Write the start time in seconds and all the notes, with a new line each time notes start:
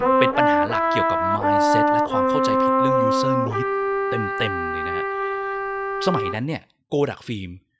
0.00 C4
0.33 D4
0.69 E4
1.41 D4
2.08 C4
3.52 G4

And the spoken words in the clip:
เป็นปัญหาหลักเกี่ยวกับ mindset และความเข้าใจผิดเรื่อง user need เต็มๆเลยนะฮะสมัยนั้นเนี่ยโกดักฟิล์ม